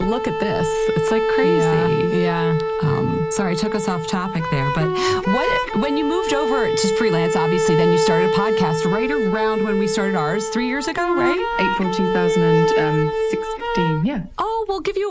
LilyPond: \new Staff \with { instrumentName = "violin" } { \time 4/4 \tempo 4 = 137 a'1~ | a'1~ | a'2 b'4 fis'4 | b'4 a'2.~ |
a'1~ | a'1~ | a'4 f'4 ais'4 a'4~ | a'2. ais'4 | }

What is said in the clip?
look at this. It's like crazy. Yeah. Yeah. Um, sorry, I took us off topic there, but what, when you moved over to freelance, obviously, then you started a podcast right around when we started ours three years ago, right? April 2016. Yeah. Oh, we'll give you